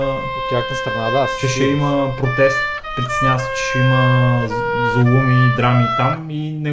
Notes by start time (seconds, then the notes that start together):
0.00 C5
2.23 D5
2.83 D#5
3.08 D5
3.37 C5
4.49 A#4
5.05 D5
5.59 E5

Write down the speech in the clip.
От тяхна страна, да. че ще има протест, притеснява се, че ще има з- зулуми, драми там и не